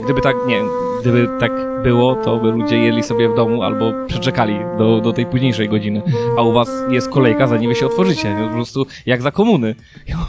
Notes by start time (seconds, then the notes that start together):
0.00 B3
1.04 C4
2.07 A3
2.57 D4
3.07 A#3
3.58 C4
4.09 F3
6.11 A#3
6.64 C4
7.13 D4
7.63 A#3
8.14 D#4